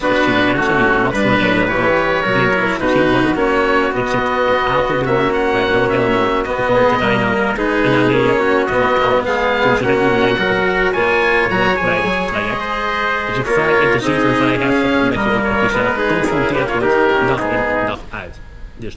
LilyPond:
<<
  \new Staff \with { instrumentName = "oboe" } { \time 4/4 \tempo 4 = 107 b'4 fis'4 b'4 cis''4~ | cis''4 b'4 cis''4 dis''4~ | dis''4 e''8 fis''4 e''4 dis''8~ | dis''4. b'4 cis''4 dis''8~ |
dis''8 f''4 fis''2 gis''8~ | gis''8 ais''8 gis''4 dis''2 | cis''4 dis''4 f''4 dis''8 cis''8 | b'4 ais'8 b'16 cis''16 ais'4 gis'4 | }
  \new Staff \with { instrumentName = "trumpet" } { \time 4/4 fis'2 b'2 | ais'4 fis'2.~ | fis'1 | gis'8 ais'4 gis'4. fis'4~ |
fis'8 gis'4 fis'4 ais'4 cis''8~ | cis''2~ cis''8 c''4. | ais'4 gis'2 ais'4~ | ais'8 gis'4 g'16 f'16 g'4 dis'4 | }
  \new Staff \with { instrumentName = "cello" } { \time 4/4 d'4 cis'4 d'4 g'4 | fis'8 e'8 dis'4 cis'4 b4~ | b4 cis'2~ cis'8 b8~ | b8 ais4 dis'4 cis'4 b8 |
ais16 b4~ b16 cis'4 fis'4 f'8~ | f'8 fis'8 gis'2. | f'4 dis'4 cis'4 ais4 | b8 dis'8 e'8 ais8 dis'8 cis'8 b4 | }
  \new Staff \with { instrumentName = "bassoon" } { \time 4/4 b4 a4 g8 fis8 e4 | fis4 b,4 ais4 b4~ | b4 ais2~ ais8 b8~ | b8 g4 gis4 ais4 b8~ |
b8 gis4 ais4 fis4 ais8~ | ais8 fis8 f8 fis8 gis2 | ais4 c'4 cis'4 g4 | gis4 cis4 dis4 gis,4 | }
>>